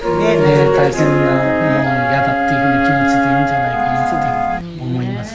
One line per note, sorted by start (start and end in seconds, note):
0.00 0.93 A#3
0.00 0.48 F4
0.00 0.92 A#4
0.00 0.92 C#5
0.49 0.93 F#4
0.92 1.84 C4
0.92 1.39 F4
0.92 4.61 G#4
0.92 1.84 D#5
1.39 1.85 D#4
1.84 3.68 C#4
1.84 4.61 F5
3.68 4.61 G#3
3.68 4.61 B3